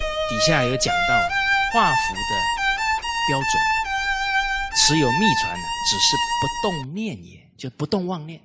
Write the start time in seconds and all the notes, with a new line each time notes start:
0.00 D#5
0.86 F5
1.29 G5
1.70 A5
2.15 A#5
2.57 G5
2.77 A5
3.02 A#5
3.41 A5
3.84 G5
4.71 A5
5.54 A#5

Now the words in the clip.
底下有讲到啊，画符的标准，持有秘传呢，只是不动念也，就不动妄念。